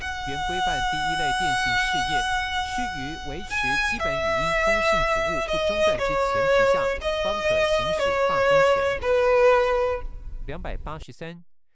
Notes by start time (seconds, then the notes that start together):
0.00 F#5
3.49 G#5
3.99 E5
5.47 D#5
5.98 C#5
7.01 D#5
7.99 C#5
9.01 B4